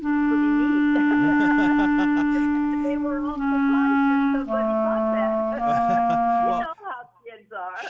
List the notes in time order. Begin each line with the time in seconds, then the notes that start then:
0.00 D4
3.35 C#4
4.45 A3
5.57 A#3